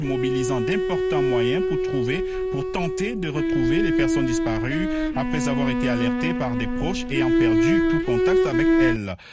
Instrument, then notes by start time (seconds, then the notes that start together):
viola
0.04 F#4
3.34 E4
4.70 D#4
5.13 B3
7.14 E4
8.04 F#4
8.51 E4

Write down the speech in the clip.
mobilisant d'importants moyens pour trouver, pour tenter de retrouver les personnes disparues après avoir été alertées par des proches ayant perdu tout contact avec elles.